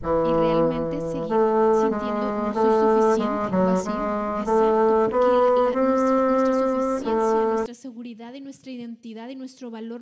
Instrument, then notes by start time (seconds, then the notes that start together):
bassoon
0.02 E3
1.29 A3
1.90 G#3
2.54 A3
3.18 G#3
3.50 F#3
3.84 G#3
4.45 A3
5.10 B3
5.72 C4
7.04 A3